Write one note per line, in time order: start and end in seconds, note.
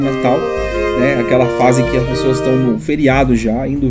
0.00 0.35 C4
0.00 0.70 G4
0.00 1.39 C5
0.00 1.38 D#5
0.39 0.73 A#3
0.70 1.38 G#3
0.70 2.06 F4
1.38 2.07 A#3
1.38 2.78 A#4
1.38 2.04 D5
2.04 2.79 D#3
2.04 2.75 G4
2.04 2.73 D#5